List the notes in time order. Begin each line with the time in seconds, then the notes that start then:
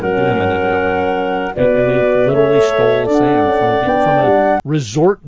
0.00 F#3 C#4 A#4 F#5
1.54 B3 F#4 B4 D5
2.28 A3 A4 C#5 E5
3.05 D4 D5
3.12 F#5
3.45 C#4
3.84 B3 D4 G5
4.21 G3 F#5